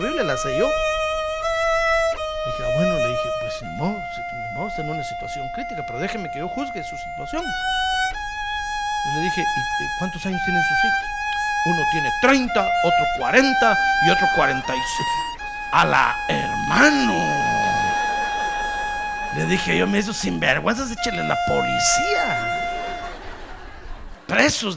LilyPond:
\new Staff \with { instrumentName = "violin" } { \time 4/4 \tempo 4 = 83 dis''2 e''4 dis''4~ | dis''4 f''2.~ | f''2~ f''16 fis''4 gis''8.~ | gis''2~ gis''16 g''4 gis''8.~ |
gis''4~ gis''16 f''4 g''4.~ g''16~ | g''16 ais''4 gis''2~ gis''8.~ | gis''1~ | gis''4 f''2. | }